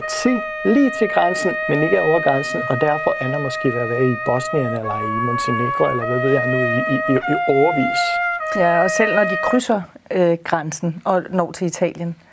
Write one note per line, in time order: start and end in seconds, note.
0.00 4.80 D#5
4.83 6.00 C#5
6.00 7.20 D#5
7.21 8.39 F5
8.39 9.59 D#5